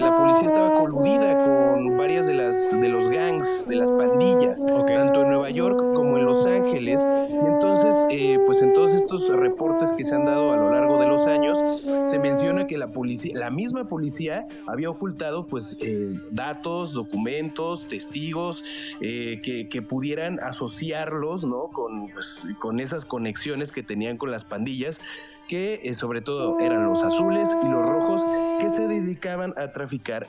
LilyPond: \new Staff \with { instrumentName = "horn" } { \time 4/4 \tempo 4 = 66 e'8 dis'8 cis'4 fis'2 | b4 cis'4 b4. cis'8 | d'4 g'4 fis'8 e'8 d'4~ | d'4 cis'4 d'2~ |
d'1~ | d'1~ | d'1~ | d'4 e'2. | }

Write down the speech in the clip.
la policía estaba coludida con varias de las de los gangs, de las pandillas, tanto en Nueva York como en Los Ángeles. Y entonces, eh, pues en todos estos reportes que se han dado a lo largo de los años, se menciona que la policía, la misma policía, había ocultado, pues, eh, datos, documentos, testigos que, que, pudieran asociarlos, ¿no? Con, pues, con esas conexiones que tenían con las pandillas que eh, sobre todo eran los azules y los rojos que se dedicaban a traficar